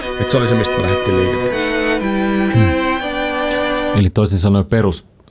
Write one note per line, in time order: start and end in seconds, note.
0.00 1.01 B3
0.00 1.51 F#4
0.00 2.52 B4
0.00 1.50 D#5
1.01 1.50 B2
1.50 2.00 A3
1.50 2.01 D#4
1.50 2.00 F#5
2.00 2.50 G3
2.00 3.01 E4
2.00 4.00 G5
2.52 2.99 C4
2.52 3.01 C5
2.99 3.99 B3
2.99 4.01 D4
2.99 4.01 D5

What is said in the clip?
et se oli se, mistä me lähdettiin liikenteeseen. Eli toisin sanoen perus,